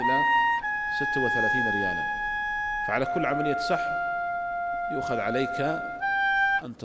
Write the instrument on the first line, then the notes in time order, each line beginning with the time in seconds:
clarinet
0.00 A#5
0.61 G#5
3.01 F5
6.00 G5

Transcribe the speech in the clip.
إلى ستة وثلاثين ريالا. فعلى كل عملية سحب يؤخذ عليك أنت